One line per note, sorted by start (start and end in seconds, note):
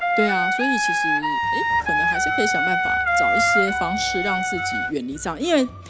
0.00 0.28 F5
0.28 0.58 F#5
0.58 1.20 G#5
1.21 1.83 A#5
1.84 2.14 G#5
2.14 3.05 F#5
3.05 3.67 F5
3.67 4.90 F#5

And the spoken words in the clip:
对啊，所以其实诶，可能还是可以想办法找一些方式让自己远离这样，因为